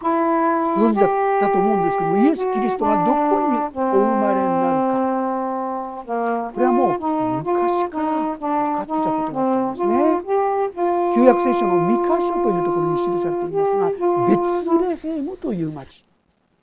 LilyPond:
\new Staff \with { instrumentName = "saxophone" } { \time 4/4 \tempo 4 = 129 e'2 g'2~ | g'4 fis'4 d'2 | c'1~ | c'4 ais4 f'4 dis'4 |
f'4 dis'4 d'4 dis'4 | c'4 f'4 g'4 f'4~ | f'1~ | f'4 g'4 f'4. e'8 | }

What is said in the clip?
ご存知だったと思うんですけどもイエス・キリストがどこにお生まれになるかこれはもう昔から分かってたことだったんですね。旧約聖書の三箇所というところに記されていますがベツレヘムという町